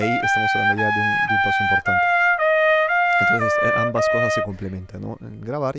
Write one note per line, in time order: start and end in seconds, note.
0.00 0.22 F5
0.22 0.75 G5
0.77 1.28 G#5
1.28 1.81 G5
1.85 2.38 F5
2.38 2.88 D#5
2.88 3.39 F5
3.39 3.92 D5
3.96 4.49 D#5